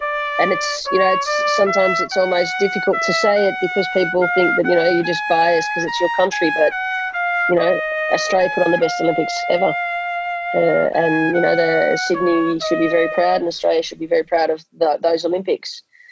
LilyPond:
\new Staff \with { instrumentName = "trumpet" } { \time 4/4 \tempo 4 = 143 d''2 cis''4 d''4 | e''4 fis''2 e''4 | fis''2 f''4 fis''4 | gis''2 ais''4 gis''4 |
fis''4 f''4 dis''2 | gis''4 f''2.~ | f''2 gis''4 fis''4~ | fis''4 cis''4 dis''2 | }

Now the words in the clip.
and it's, you know, it's sometimes it's almost difficult to say it because people think that, you know, you're just biased because it's your country, but, you know, Australia put on the best Olympics ever. Uh, and, you know, the Sydney should be very proud and Australia should be very proud of the, those Olympics.